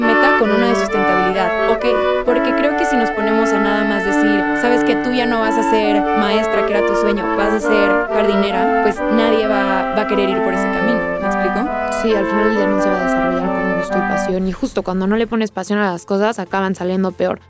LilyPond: <<
  \new Staff \with { instrumentName = "flute" } { \time 4/4 \tempo 4 = 134 d''4. e''8 fis''4 e''4 | d''4 e''4 fis''4 e''4~ | e''4 fis''2. | a''4 fis''4 e''4 d''4 |
cis''4 d''4 e''4 f''4 | d''4 e''2. | d''2 e''4 c''4 | d''4 e''4 d''2 | }
  \new Staff \with { instrumentName = "oboe" } { \time 4/4 a'4 b'8 cis''8 d''4 cis''4 | b'4 a'2.~ | a'1~ | a'4. d''8 cis''4 d''8 ais'8 |
a'8 g'8 f'4 ais'4 a'4 | g'2. a'4~ | a'4 g'4 b'4 a'4~ | a'8 g'4. a'4 g'4 | }
  \new Staff \with { instrumentName = "clarinet" } { \time 4/4 fis'4 g'4 a'4. g'8 | fis'4 e'4 d'4 cis'4~ | cis'4 d'2. | e'4 d'8 a'4 g'8 f'4 |
e'4 d'4 g'4 c'4 | d'4 c'2.~ | c'4 b2 e'4 | d'4 c'2 b4 | }
  \new Staff \with { instrumentName = "bassoon" } { \time 4/4 d'4 g4 d4 a4 | b4 cis'4 d'4 a4~ | a4 d'4 d2 | cis'4 d'4 a4 ais4 |
a4 ais4 a8 g8 a4 | b4 c'4. b8 a8 g8 | f4 g4 gis4 a4 | b4 c'4 fis4 g4 | }
>>